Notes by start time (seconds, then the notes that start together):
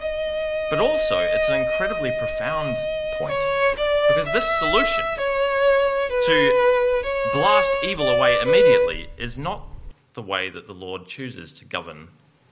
0.00 D#5
3.28 C#5
3.77 D5
4.25 E5
5.17 C#5
6.09 B4
7.02 C#5
7.98 D5
8.45 B4